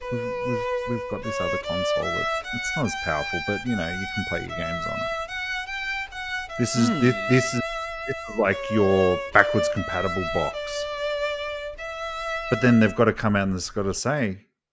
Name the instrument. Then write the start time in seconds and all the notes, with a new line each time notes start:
violin
0.01 B4
1.22 C#5
1.63 D5
2.02 E5
2.43 F#5
2.84 G5
3.66 F#5
4.49 E5
5.28 F#5
5.66 G5
6.11 F#5
6.49 E5
8.50 C#5
9.33 D5
9.75 E5
10.53 D5
11.78 E5